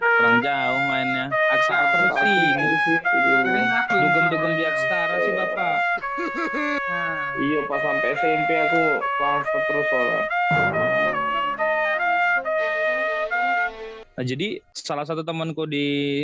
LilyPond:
\new Staff \with { instrumentName = "trumpet" } { \time 4/4 \tempo 4 = 140 ais'4 f''2 dis''4 | f''4 g''4 gis''4 f''4 | fis''4 f''4 dis''2~ | dis''4 f''4 cis''2~ |
cis''2 dis''4 f''4~ | f''4 cis''4 dis''2 | f''4 dis''4 cis''4 dis''4 | f''4 dis''2 f''4 | }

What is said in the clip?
Ah, Kurang jauh mainnya. Aksara Jauh. terus sih. Kirain aku yang Dugem-dugem di aksara sih, Bapak. Nah, Iya pas sampai SMP aku swasta terus soalnya. Nah, jadi salah satu temanku di